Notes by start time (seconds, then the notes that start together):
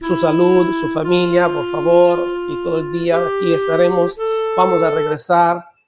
0.00 E4
1.01 F4
3.10 G4
4.16 A4